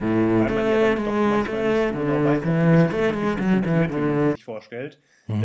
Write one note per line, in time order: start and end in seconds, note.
0.00 0.49 A2
0.49 0.97 A3
0.97 1.45 G#3
1.46 1.93 A3
1.93 2.41 D3
2.44 2.91 E3
2.91 3.13 A3
3.13 3.37 G#3
3.38 3.63 F#3
3.65 3.88 E3
3.88 4.35 D3